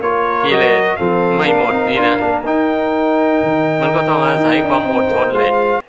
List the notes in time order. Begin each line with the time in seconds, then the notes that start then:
0.00 A#3 F4 A#4 C#5
0.48 F#3 F#4 D#5
0.96 F3 C4 A4 F5
1.44 A#3 D4 A#4
1.69 C4 D#4
1.95 D4 F4
2.18 A#3 D4
2.44 D#4 G5
3.42 D#3
4.36 D#4
4.62 D4
4.83 C4 C5
5.10 A#3
5.31 G#3 F4 F5